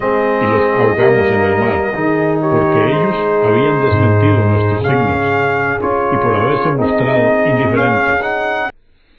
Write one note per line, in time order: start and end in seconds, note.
0.00 0.95 G#3
0.00 0.96 C4
0.00 0.98 G#4
0.00 2.39 D#5
0.96 1.94 G3
0.96 1.93 A#3
0.96 1.95 A#4
1.93 2.89 D#3
1.93 4.84 D#4
1.93 2.41 G#4
2.41 2.89 G4
2.41 2.89 C#5
2.89 3.85 G#3
2.89 8.70 G#4
2.89 4.83 C5
3.89 4.81 G#2
4.81 5.77 C#3
4.81 5.81 C#4
4.81 5.80 F5
5.81 6.77 C#4
5.81 6.76 F4
5.81 6.77 C#5
6.76 7.74 C4
6.76 7.71 D#4
6.76 7.75 D#5
7.71 8.20 C#4
7.71 8.70 C#4
7.71 8.22 F5
8.21 8.70 D#4
8.21 8.70 F#5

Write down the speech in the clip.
y los ahogamos en el mar, porque ellos habían desmentido nuestros signos y por haberse mostrado indiferentes.